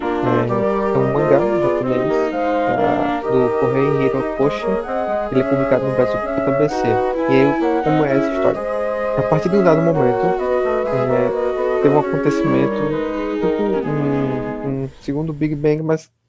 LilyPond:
<<
  \new Staff \with { instrumentName = "flute" } { \time 4/4 \tempo 4 = 130 ais'8 c''8 d''4 dis''4 d''4 | dis''4 f''2 dis''4~ | dis''2~ dis''8 fis''4 e''8~ | e''8 dis''4 e''4 fis''4 gis''8~ |
gis''8 fis''4 e''4 dis''4.~ | dis''8 e''4 fis''4 dis''4 e''8~ | e''8 dis''4. cis''2 | b'4 ais'4 gis'2 | }
  \new Staff \with { instrumentName = "horn" } { \time 4/4 f'4 ais'4. c''8 ais'8 gis'8 | g'4 c''4 ais'2~ | ais'4. c''8 cis''8 dis''4 cis''8~ | cis''8 c''4 cis''4 b'4.~ |
b'8 cis''8 dis''8 gis'8 ais'8 c''4.~ | c''8 cis''2 b'4. | cis''8 b'8 a'4 gis'4 ais'4~ | ais'8 gis'4 g'8 dis'2 | }
  \new Staff \with { instrumentName = "viola" } { \time 4/4 d'4 g'4. f'4. | dis'2 d'4 g'4~ | g'4. gis'2~ gis'8~ | gis'2~ gis'8 fis'4 e'8~ |
e'4 dis'8 e'8 fis'8 gis'4.~ | gis'4. fis'2 gis'8 | fis'2~ fis'8 e'4 dis'8~ | dis'4.~ dis'16 cis'16 b2 | }
  \new Staff \with { instrumentName = "bassoon" } { \time 4/4 ais8 a8 g4. a8 ais8 b8 | c'8 ais8 gis4 ais4 dis4~ | dis4 dis'8 gis8 ais8 c'8 gis8 cis'8~ | cis'8 gis4 cis'4 dis'4 e'8~ |
e'8 ais8 c'8 cis'4 gis4.~ | gis8 cis'4 ais4 b8 a8 gis8 | ais4 b8 c'8 cis'4 g4 | gis4 dis4 gis2 | }
>>